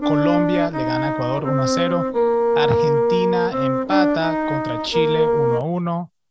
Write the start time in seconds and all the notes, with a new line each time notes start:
0.00 D4
0.72 D#4
1.43 C4
2.13 A#3
3.50 C4
3.88 D4
4.19 D#4
4.92 A#3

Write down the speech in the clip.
Colombia le gana a Ecuador 1 a 0. Argentina empata contra Chile 1 a 1.